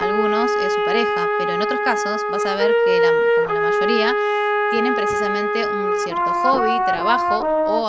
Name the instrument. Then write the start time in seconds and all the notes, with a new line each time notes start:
trombone
0.00 G#4
2.58 A#4
3.48 G#4
6.10 F4
6.55 F#4
6.98 F4
7.40 D#4